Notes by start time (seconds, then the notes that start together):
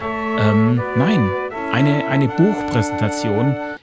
0.00 A3 A4 C#5 E5
0.76 B3 F#4 B4 D5
1.50 C#4 E4 A4 E5
2.25 D4 F#5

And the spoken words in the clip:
Ähm, nein, eine, eine Buchpräsentation